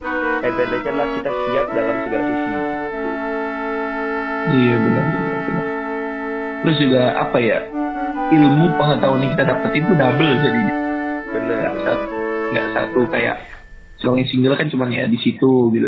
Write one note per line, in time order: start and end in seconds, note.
0.00 0.20 B3
0.00 0.43 D#4
0.00 0.42 F#4
0.00 0.39 B4
0.20 0.41 A#3
0.39 0.82 G#3
0.39 0.63 E4
0.39 0.83 B4
0.39 1.23 E5
0.63 0.84 D#4
0.82 1.24 A#3
0.82 1.24 C#4
0.82 1.24 C#5
1.24 1.67 B3
1.24 1.65 F#4
1.24 1.66 B4
1.24 1.67 D5
1.65 2.09 C#4
1.65 2.07 E4
1.65 8.13 A4
1.65 2.06 E5
2.06 2.89 D4
2.06 2.49 D4
2.06 2.89 F#5
2.49 2.90 D3
2.89 7.69 A3
2.89 7.69 C#4
2.89 7.69 E5
7.69 7.90 D4
7.69 9.38 D4
7.69 8.13 F#5
7.93 8.14 C#4
8.13 8.55 B3
8.13 8.54 B4
8.13 8.55 G5
8.54 8.97 A3
8.54 8.95 F#4
8.54 8.97 F#5
8.97 9.36 G3
8.97 9.37 B4
8.97 9.78 E5
9.36 9.78 A3
9.36 9.80 C#4
9.36 11.66 A4
9.78 10.60 D3
9.78 11.23 D4
9.78 11.24 F#5
10.60 11.23 D4
11.23 11.65 C#4
11.23 13.21 E4
11.30 11.66 E5
11.65 12.07 G#3
11.65 12.08 B4
11.65 12.05 D5
12.05 12.51 A3
12.05 13.10 A4
12.05 12.89 C#5
12.51 12.90 A2
12.90 13.32 E3
12.90 13.32 B4
13.10 13.31 G#4
13.23 13.33 D4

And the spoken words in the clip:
advantage-nya adalah kita siap dalam segala sisi gitu Iya benar benar benar. Terus juga apa ya ilmu pengetahuan yang kita dapat itu double jadi bener nggak bener satu, satu kayak selain single kan cuma ya di situ gitu.